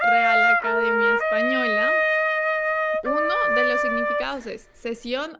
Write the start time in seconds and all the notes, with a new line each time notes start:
0.00 F5
0.63 A#4
1.19 D#5
3.05 D5